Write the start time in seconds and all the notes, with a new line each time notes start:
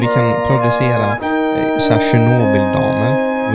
0.00 A#3 F4 D5 A#5
0.61 G#5
1.19 D#4 A#4 G5
1.79 D4
2.37 C4 C5 G#5